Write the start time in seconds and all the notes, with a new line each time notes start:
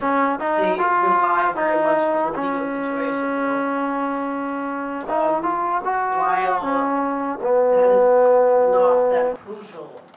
0.00 C#4
0.39 D#4
0.78 F4
1.55 D#4
2.34 C#4
5.09 D#4
5.42 F4
5.84 F#4
6.61 C#4
7.42 B3